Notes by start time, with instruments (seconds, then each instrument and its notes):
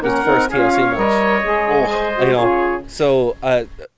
0.00 bassoon A#3, saxophone C#4, oboe A#4, trumpet F#5
0.24 bassoon C4, saxophone D#4
0.49 bassoon C#4, saxophone F4, oboe G#4, trumpet F5
0.72 oboe C#5
0.94 bassoon G3, saxophone A#4, trumpet D#5
1.42 bassoon G#3, saxophone G#4
1.91 oboe C5
2.15 saxophone F#4
2.35 bassoon C#3, saxophone F4, oboe G#4, trumpet C#5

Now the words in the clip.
was the first TLC match. Oh, uh, You know, so uh,